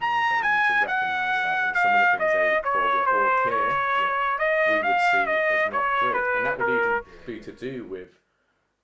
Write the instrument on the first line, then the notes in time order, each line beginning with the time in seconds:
trumpet
0.00 A#5
0.42 G#5
0.87 F#5
1.74 F5
2.18 D#5
2.63 C#5
3.06 C5
3.50 C#5
4.38 D#5
4.82 F5
5.26 D#5
5.72 C#5
6.13 B4
6.60 A#4